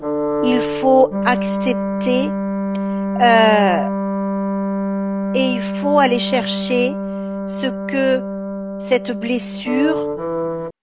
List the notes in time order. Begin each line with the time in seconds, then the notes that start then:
0.00 D3
1.10 G3
9.64 D3
10.16 E3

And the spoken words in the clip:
il faut accepter euh, et il faut aller chercher ce que cette blessure